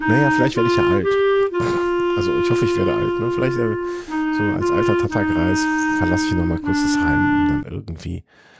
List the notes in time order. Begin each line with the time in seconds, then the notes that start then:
0.00 D#4
0.54 F4
1.01 G4
1.50 F4
4.07 D#4
4.58 F4
5.08 D#4
6.61 D4